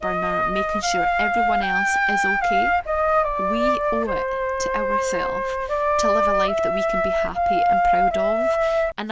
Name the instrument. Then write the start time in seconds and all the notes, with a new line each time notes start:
flute
0.00 D#5
0.81 F5
1.61 G5
2.41 F5
2.85 D#5
3.24 D5
4.07 C5
5.69 D5
6.47 E5
7.34 F5
8.10 E5